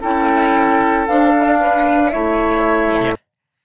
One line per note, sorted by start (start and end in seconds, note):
0.00 1.08 C#4
0.00 1.07 E4
0.00 1.58 A4
0.00 1.07 G5
1.07 2.11 D4
1.07 2.13 D4
1.07 2.10 F5
1.60 2.12 B4
2.10 3.15 A3
2.10 3.15 E4
2.10 3.15 C#5
2.10 3.15 E5